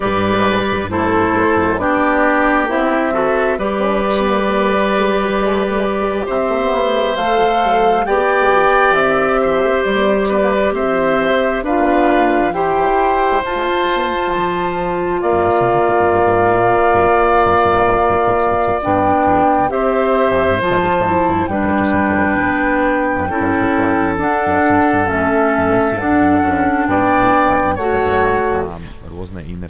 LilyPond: <<
  \new Staff \with { instrumentName = "flute" } { \time 4/4 \tempo 4 = 67 d''4 c''4 d''4 e''4 | d''2. e''4 | f''4 g''4 e''4 d''4 | e''4 f''4 g''4 a''4~ |
a''4 f''2.~ | f''4 g''4 e''4 a''4 | g''2. fis''4 | e''4 fis''4 g''4 fis''4 | }
  \new Staff \with { instrumentName = "oboe" } { \time 4/4 b'4 a'4 g'4. a'8 | b'2. c''4~ | c''4 d''4. c''4 b'8 | c''4 b'4 c''2~ |
c''4 d''2.~ | d''2 c''2 | b'2 a'2~ | a'2 d''4 cis''4 | }
  \new Staff \with { instrumentName = "clarinet" } { \time 4/4 g'4 e'4 d'4 e'8 fis'8 | g'1 | a'4 g'2.~ | g'4 f'4 g'4 f'4~ |
f'1~ | f'4 d'4 g'4 f'8 e'8 | d'2 e'4 d'4 | cis'4 d'2 fis'4 | }
  \new Staff \with { instrumentName = "bassoon" } { \time 4/4 g4 a4 b4 c'4 | g2. c'8 b8 | a4 b4 c'4 g4 | c'4 d'4 e'4 f'4 |
f4 ais2.~ | ais4 b4 c'4 f4 | g4 b4 cis'4 d'4 | a4 d'8 cis'8 b4 a4 | }
>>